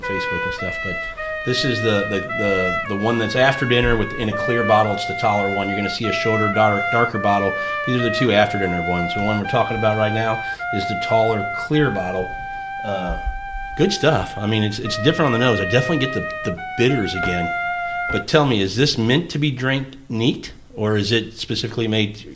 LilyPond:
\new Staff \with { instrumentName = "trumpet" } { \time 4/4 \tempo 4 = 105 b'4 e''4 dis''2 | e''4 cis''2~ cis''8 d''8~ | d''8 f''2 e''4 f''8~ | f''8 d''4. dis''8 f''4.~ |
f''8 g''2 f''4.~ | f''8 g''2.~ g''8~ | g''2 dis''2~ | dis''4 fis''8 f''16 fis''16 f''2 | }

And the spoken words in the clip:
Facebook and stuff. But this is the the the, the one that's after dinner with in a clear bottle. It's the taller one. You're going to see a shorter, dark, darker bottle. These are the two after dinner ones. The one we're talking about right now is the taller, clear bottle. Uh, good stuff. I mean, it's it's different on the nose. I definitely get the the bitters again. But tell me, is this meant to be drank neat, or is it specifically made